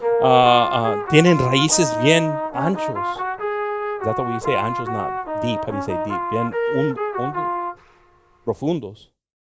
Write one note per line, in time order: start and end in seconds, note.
0.00 0.42 A#3
0.44 0.83 F4
0.83 1.04 G#4
1.06 1.26 F#4
1.26 1.68 F4
1.70 2.52 D#4
2.52 2.73 C#4
2.74 2.95 D#4
2.95 3.16 F4
3.17 3.38 F#4
3.39 4.00 G#4
4.00 4.42 F#4
4.44 4.85 F4
4.85 5.26 F#4
5.26 5.68 D#4
5.69 5.88 C#4
5.88 6.09 D#4
6.09 6.51 F4
6.52 6.94 A#4
6.96 7.13 G#4
7.13 7.34 F#4
7.34 7.76 F4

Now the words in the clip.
uh, uh, tienen raíces bien anchos. Is that what you say? Anchos, not deep. How do you say deep? Bien hondos, profundos,